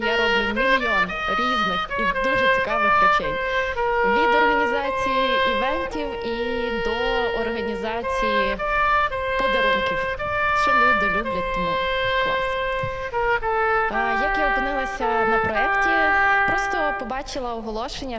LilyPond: \new Staff \with { instrumentName = "oboe" } { \time 4/4 \tempo 4 = 112 ais'4 c''8 d''8 dis''4. cis''8 | c''4 d''4 c''4 ais'4~ | ais'4 c''2 ais'4~ | ais'2. c''4 |
d''4 c''2 d''4~ | d''4 c''2.~ | c''8 ais'8 a'4 g'2 | a'4 g'2. | }